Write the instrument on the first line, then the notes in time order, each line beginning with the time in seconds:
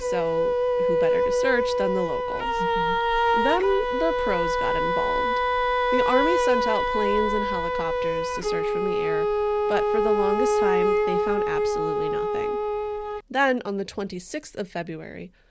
violin
0.00 B4
2.39 A#4
3.62 B4
8.42 G#4